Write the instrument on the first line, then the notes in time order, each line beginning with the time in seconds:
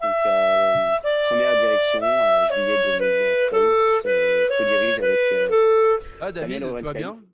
clarinet
0.00 E5
1.03 D5
2.00 E5
2.50 C#5
3.00 B4
3.51 A4
4.04 B4
4.50 C#5
5.00 B4
5.49 A4